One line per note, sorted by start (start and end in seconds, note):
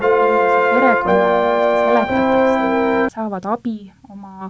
0.00 1.03 A3
0.00 2.07 F4
0.00 1.03 C5
0.00 1.04 F5
1.05 2.08 A#3
1.05 2.07 D5
1.05 3.09 G5
2.07 3.09 C4
2.07 3.09 E4
2.07 2.59 C5
2.60 3.09 A#4